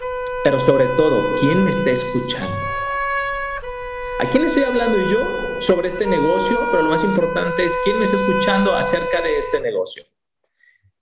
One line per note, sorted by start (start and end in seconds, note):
0.00 2.39 B4
2.39 3.59 C#5
3.62 6.02 B4
6.03 7.19 A#4
7.19 9.59 B4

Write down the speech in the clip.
Pero sobre todo, ¿quién me está escuchando? ¿A quién le estoy hablando yo sobre este negocio? Pero lo más importante es quién me está escuchando acerca de este negocio.